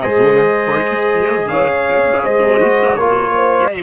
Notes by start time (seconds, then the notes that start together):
0.01 G#3 G#4 C5 D#5
1.47 C#4 C#5 F5
2.23 G#3 C5 D#5
2.60 F#4
2.95 A#3 F4 A#4 C#5
3.35 C5